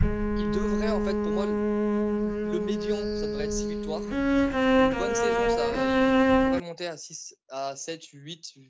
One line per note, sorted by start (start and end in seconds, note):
0.01 4.11 G#3
4.11 4.52 C#4
4.52 4.92 C4
4.92 5.74 A#3
5.75 6.57 C4